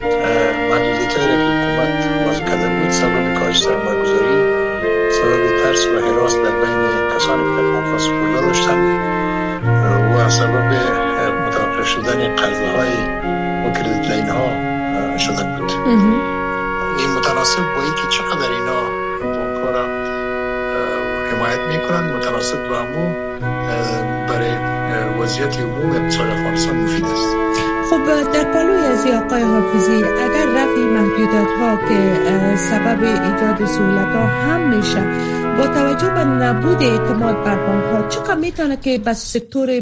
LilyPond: <<
  \new Staff \with { instrumentName = "trumpet" } { \time 4/4 \tempo 4 = 50 f''4 g''4 f''4 dis''4~ | dis''4 d''4 c''2 | ais'4 cis''4 dis''4 f''4~ | f''4 cis''2. |
dis''2.~ dis''8 b'8~ | b'2~ b'8 cis''4 a'8~ | a'8 d''4 cis''4 b'4 a'8 | b'4 gis'4 fis'4 e'4 | }
  \new Staff \with { instrumentName = "oboe" } { \time 4/4 ais'2 a'4 ais'4 | c''4 ais'2 a'4 | f'2 gis'2~ | gis'4 ais'2. |
b'2.~ b'8 fis'8~ | fis'4. gis'4 a'4 e'8~ | e'8 a'8 b'4 a'4 gis'8 fis'16 e'16 | fis'4. e'4 dis'8 cis'4 | }
  \new Staff \with { instrumentName = "viola" } { \time 4/4 d'4 dis'8 d'8 c'4 g'4 | f'2 g'8 dis'8 f'8 dis'8 | cis'2 c'4 cis'4~ | cis'2 fis'2~ |
fis'2.~ fis'8 dis'8~ | dis'4. e'2 cis'8~ | cis'8 fis'8 e'4. fis'8 cis'4 | b2~ b8 a8 gis4 | }
  \new Staff \with { instrumentName = "tuba" } { \time 4/4 ais4 dis4 f4 g4 | a4 ais4 dis4 f4 | ais,4 ais4 gis8 fis8 f8 dis8 | cis4 fis2. |
b2.~ b8 b,8~ | b,4. e4 a4. | gis8 fis8 gis8 a4 dis8 f8 fis8 | dis8 b,8 e4 b,4 cis4 | }
>>